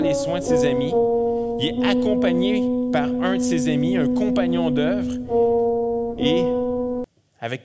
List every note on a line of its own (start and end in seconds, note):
0.00 0.44 C#4
0.47 0.90 B3
0.90 1.76 A#3
1.76 5.28 B3
5.28 6.16 A#3
6.20 7.04 B3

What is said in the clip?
les soins de ses amis, il est accompagné par un de ses amis, un compagnon d'œuvre, et avec